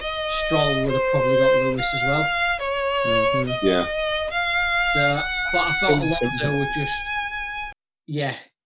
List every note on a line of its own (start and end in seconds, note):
0.00 0.86 D#5
0.88 1.74 C5
1.77 2.59 F5
2.59 3.44 C#5
3.46 4.30 D#5
4.30 5.14 F5
5.14 6.00 F#5
6.02 7.73 G#5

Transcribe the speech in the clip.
Stroll would have probably got Lewis as well. Mhm. Yeah. So, but I thought Alonso was just, yeah,